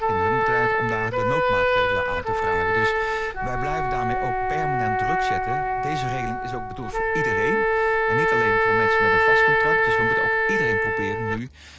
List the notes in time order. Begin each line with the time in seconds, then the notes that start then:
0.00 A4
1.11 B4
2.24 A4
3.34 F#4
6.92 A4